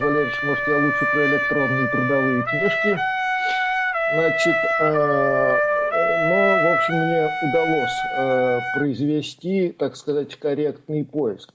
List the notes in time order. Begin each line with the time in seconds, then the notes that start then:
0.00 D5
2.46 E5
2.96 F#5
3.93 E5
4.93 D5
5.91 E5
6.89 F#5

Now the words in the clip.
Валерьевич, может, я лучше про электронные трудовые книжки. Значит, э, но, в общем, мне удалось э, произвести, так сказать, корректный поиск.